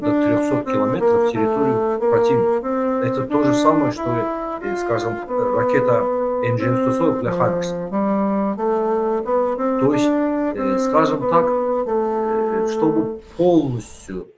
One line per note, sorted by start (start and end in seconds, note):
0.00 0.64 D4
0.64 0.97 C4
0.99 1.32 A#3
1.34 1.99 A3
1.99 2.61 A#3
2.61 3.27 C4
3.28 3.94 D4
3.95 4.61 E4
4.61 5.27 F4
5.27 6.58 B3
6.58 7.24 C4
7.25 7.90 F3
7.90 8.56 G3
8.56 9.22 A3
9.24 9.57 B3
9.57 9.89 C4
9.89 10.55 D4
10.56 11.19 C4
11.19 11.85 B3
11.85 13.17 A3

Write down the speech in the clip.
до 300 километров территорию противника. Это то же самое, что, э, скажем, ракета МГМ-140 для Хаймерса. То есть, э, скажем так, чтобы полностью